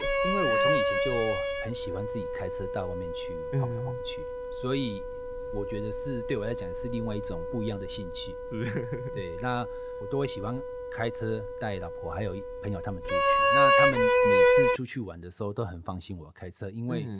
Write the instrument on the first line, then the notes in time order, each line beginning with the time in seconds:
violin
0.00 C#5
1.68 B4
13.08 C#5
13.94 B4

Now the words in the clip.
因为我从以前就很喜欢自己开车到外面去晃来晃去。嗯所以我觉得是对我来讲是另外一种不一样的兴趣。是，对，那我都会喜欢开车带老婆还有朋友他们出去。那他们每次出去玩的时候都很放心我开车，因为